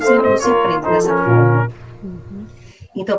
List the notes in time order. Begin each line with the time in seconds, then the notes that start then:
0.00 A3 C4 C5 F5
0.23 D#5
0.39 A#3 F4 A#4 C#5
0.83 F3 D#4 A4 C5
1.05 C#4 A#4
1.25 A#2 F4